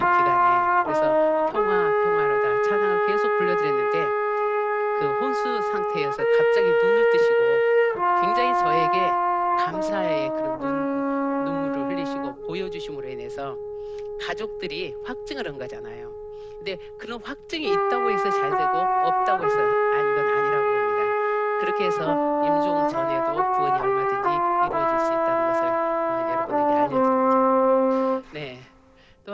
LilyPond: \new Staff \with { instrumentName = "trombone" } { \time 4/4 \tempo 4 = 68 f'4 dis'8. gis'2~ gis'16~ | gis'2. ais'4~ | ais'4 f'2 dis'4 | cis'2 gis'2~ |
gis'1 | g'4 fis'4 gis'2~ | gis'4 d'4 e'8 fis'8 g'8 f'8 | e'2 d'8 c'4. | }